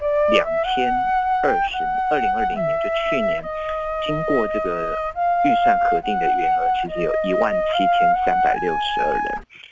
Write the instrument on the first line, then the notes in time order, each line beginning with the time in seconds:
flute
0.00 D5
0.44 E5
0.64 F#5
1.47 G5
1.71 F#5
2.55 E5
3.42 D#5
5.14 F5
6.00 F#5
6.87 D#5
7.73 F5
8.13 F#5
8.53 G#5